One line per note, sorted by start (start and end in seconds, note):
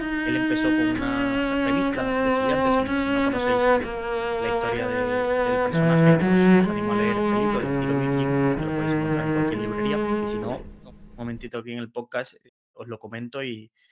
0.00 0.95 D#4
0.98 1.93 C#4
1.95 2.86 C4
2.86 3.32 C#4
3.32 3.80 B3
3.83 4.76 A#3
4.76 5.71 B3
5.72 6.19 E3
6.21 6.64 F#3
6.64 7.59 G#3
7.61 8.57 C#3
8.57 9.52 D#3
9.54 10.49 G#3